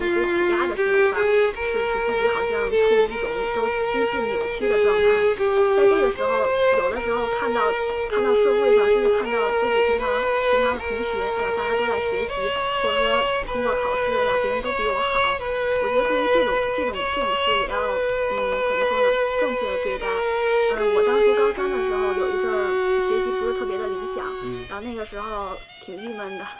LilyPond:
\new Staff \with { instrumentName = "violin" } { \time 4/4 \tempo 4 = 78 f'4 g'8 gis'8 ais'4. a'8 | ais'2 gis'4 g'4 | c''4 ais'4. gis'4. | ais'4 b'4 ais'2 |
cis''4. b'4. cis''4 | b'2 cis''4 b'4~ | b'2 ais'4 gis'4 | fis'1 | }